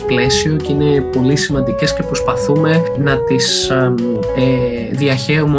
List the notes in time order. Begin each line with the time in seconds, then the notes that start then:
0.00 G#4
0.51 F#4
1.50 C#5
2.02 B4
3.00 A#4
3.47 F#4
3.99 B4